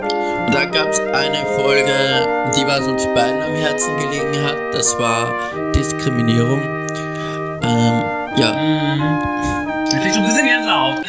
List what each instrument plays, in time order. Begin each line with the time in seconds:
0.00 tuba G#3, trombone D4, horn F4, trumpet F5
0.36 tuba F3
0.69 tuba G3, trombone D#4, horn A#4, trumpet D#5
1.05 trumpet F5
1.40 tuba G#3, horn C5
2.08 tuba A#3, trombone D4, horn A#4
2.44 horn G#4
2.75 tuba C4, trombone D#4, horn G4, trumpet D#5
3.44 tuba B3, horn G#4
3.80 trombone F4
4.14 tuba A#3, trombone G4, horn A#4
4.84 trombone F4, trumpet D5
5.51 tuba D#3, trombone G4, trumpet D#5
7.60 tuba A#3, trombone D4, trumpet F5
8.27 tuba D#4, trombone D#4, trumpet G5
8.98 tuba D4, trombone F4, trumpet G#5
9.64 trombone D#4, tuba D#4, trumpet G5